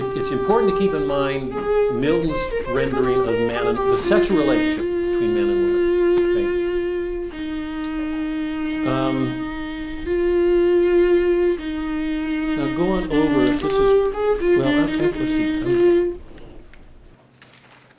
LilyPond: \new Staff \with { instrumentName = "viola" } { \time 4/4 \tempo 4 = 119 g'2. gis'4 | ais'8 c''8 ais'16 c''16 ais'16 gis'16 g'8 ais'8 gis'8 g'8 | f'8 dis'4 f'2~ f'8~ | f'2~ f'8 dis'4.~ |
dis'1 | f'2. dis'4~ | dis'2 d'4 g'4 | gis'8 f'8 d'8 dis'16 f'16 dis'4 f'4 | }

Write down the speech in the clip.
It, it's important to keep in mind Milton's rendering of man and the sexual relationship between man and woman. Okay. Um, now, going over, this is, well, I, let's see. I'm,